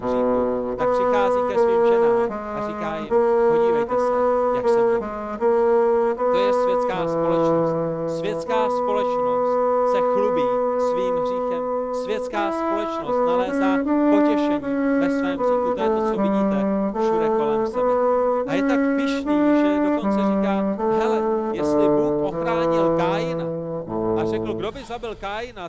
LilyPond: \new Staff \with { instrumentName = "bassoon" } { \time 4/4 \tempo 4 = 78 b,4 b4 ais4 gis4 | ais4 b4 ais8 gis8 ais4 | b4 e2 b4~ | b1 |
e'4 b8 cis'8 d'4 cis'4 | b8 a8 g4 a4 b4 | cis'4 d'4 g4 a4 | d4 e2 a,4 | }